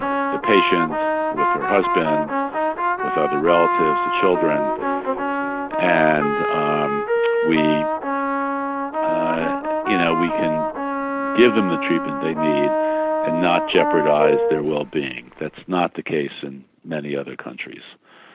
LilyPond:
\new Staff \with { instrumentName = "trombone" } { \time 4/4 \tempo 4 = 131 cis'4 f'4 dis'4 f'8 fis'8 | f'8 dis'8 cis'8 dis'8 f'8 fis'4 f'8~ | f'4. dis'4 cis'8 c'16 cis'8.~ | cis'8 dis'4 gis'2 ais'8~ |
ais'8 dis'4 cis'2 dis'8~ | dis'8 cis'8 dis'8 fis'8 f'8 dis'4 cis'8~ | cis'2. dis'4~ | dis'2 d'4 ais4 | }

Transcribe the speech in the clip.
the patient, with her husband, with other relatives, the children, and um, we, uh, you know, we can give them the treatment they need and not jeopardize their well-being. That's not the case in many other countries